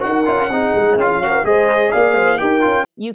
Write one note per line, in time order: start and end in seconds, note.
0.00 0.27 D#4
0.00 0.24 F#4
0.00 0.52 A#4
0.00 0.97 F#5
0.25 0.49 C#4
0.25 0.49 F4
0.49 0.73 C4
0.49 0.98 D#4
0.49 1.23 G#4
0.75 0.96 G#3
0.96 1.43 C#4
0.96 1.23 F4
0.96 1.45 F5
1.23 1.44 F#4
1.23 1.46 A#4
1.44 1.91 G#3
1.44 2.38 G#4
1.44 1.91 C5
1.44 1.91 D#5
1.91 2.41 A#3
1.91 2.15 D5
1.91 2.37 F5
2.15 2.39 C5
2.37 2.64 D#4
2.37 2.61 G4
2.37 2.85 A#4
2.37 2.85 G5
2.61 2.85 C#4
2.61 2.84 F4